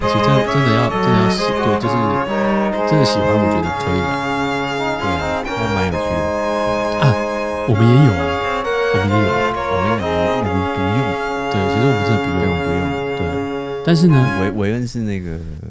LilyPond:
<<
  \new Staff \with { instrumentName = "violin" } { \time 4/4 \tempo 4 = 132 dis''4 e''4 dis''2 | cis''2 c''2 | f''1 | g''4 gis''2.~ |
gis''4 f''2 fis''4 | f''4 cis''4 dis''4 f''4~ | f''1~ | f''2. gis''4 | }
  \new Staff \with { instrumentName = "saxophone" } { \time 4/4 c''4 cis''2 c''4 | gis'4 ais'4 gis'2~ | gis'1 | ais'4 c''2.~ |
c''4 gis'4 cis''2 | c''4 ais'4 gis'2~ | gis'1~ | gis'1 | }
  \new Staff \with { instrumentName = "trombone" } { \time 4/4 gis'2 a'4 gis'8 fis'8 | f'4 dis'2. | cis'2~ cis'8 dis'8 f'8 dis'8 | cis'4 dis'2.~ |
dis'4 cis'4 gis'4 ais'4 | f'2 dis'4 cis'4~ | cis'1~ | cis'2. f'4 | }
  \new Staff \with { instrumentName = "cello" } { \time 4/4 gis4 cis'4 fis4 gis4 | cis4 g4 gis4 gis,4 | cis2. cis'8 c'8 | ais4 gis2.~ |
gis4 cis'4. c'8 ais4 | a4 ais4 c'4 cis'4~ | cis'4 cis2.~ | cis2. cis'4 | }
>>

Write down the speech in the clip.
其实真的真的要真的要是对，就是。真的喜欢，我觉得可以啦。对啊，那蛮有趣的啊。我们也有啊，我们也有啊。我跟你讲，我我们不用。对，其实我们真的不用，对，我们不用。对，但是呢，维维恩是那个